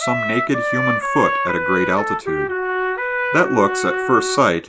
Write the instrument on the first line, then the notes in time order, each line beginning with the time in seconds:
trumpet
0.00 E5
0.53 D5
1.01 C#5
1.47 B4
1.97 A4
2.26 G4
2.49 F#4
2.97 B4
3.44 F#4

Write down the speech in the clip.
some naked human foot at a great altitude. That looks at first sight